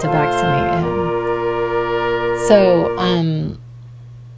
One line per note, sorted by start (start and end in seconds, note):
0.00 0.81 A3
0.00 3.17 F4
0.00 0.79 C5
0.00 0.81 F5
0.81 3.17 A#3
0.81 3.17 A#4
0.81 3.17 D5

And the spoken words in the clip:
to vaccinate him. So um